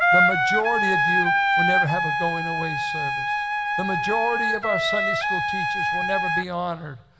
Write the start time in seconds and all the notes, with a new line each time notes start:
0.00 F5
0.31 F#5
0.64 G#5
1.25 G5
1.87 G#5
4.62 E5
5.20 G#5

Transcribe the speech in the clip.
The majority of you will never have a going away service. The majority of our Sunday school teachers will never be honored